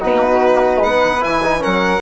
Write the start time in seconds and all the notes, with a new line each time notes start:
0.00 B2 D#4 F#4 B4
0.79 B3 B4 F#5
1.20 E3 E4 G#5
1.43 D#4
1.59 C#4 A#4 F#5
1.65 F#3